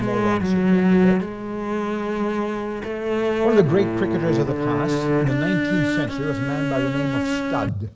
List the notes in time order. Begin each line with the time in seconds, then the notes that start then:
0.00 G#3
0.41 F#3
1.20 G#3
2.83 A3
3.64 A2
4.46 D3
5.27 D4
6.08 C#4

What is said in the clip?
more runs you get, okay? One of the great cricketers of the past in the 19th century was a man by the name of Studd,